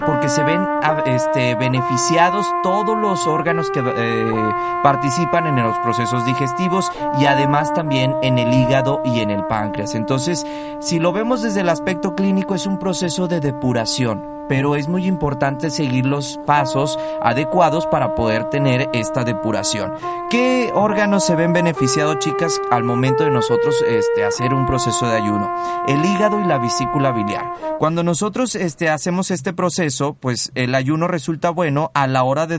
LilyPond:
\new Staff \with { instrumentName = "trombone" } { \time 4/4 \tempo 4 = 69 d'4 dis'4 f'2 | g'4 f'2. | d'4 dis'2 d'4~ | d'1~ |
d'2. dis'4~ | dis'2. f'4 | dis'4 g'4. a'8 ais'4 | f'2.~ f'8. dis'16 | }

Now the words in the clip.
Porque se ven este, beneficiados todos los órganos que eh, participan en los procesos digestivos y además también en el hígado y en el páncreas. Entonces, si lo vemos desde el aspecto clínico, es un proceso de depuración pero es muy importante seguir los pasos adecuados para poder tener esta depuración. ¿Qué órganos se ven beneficiados, chicas, al momento de nosotros este, hacer un proceso de ayuno? El hígado y la vesícula biliar. Cuando nosotros este, hacemos este proceso, pues el ayuno resulta bueno a la hora de